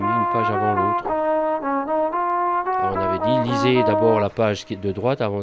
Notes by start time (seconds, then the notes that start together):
0.00 F4
0.53 F#4
0.75 F4
1.08 D#4
1.61 C#4
1.86 D#4
2.11 F4
2.65 F#4
2.94 E4
3.19 D#4
3.47 C#4
3.73 D#4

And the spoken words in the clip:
mis une page avant l'autre. Alors on avait dit lisez d'abord la page de droite avant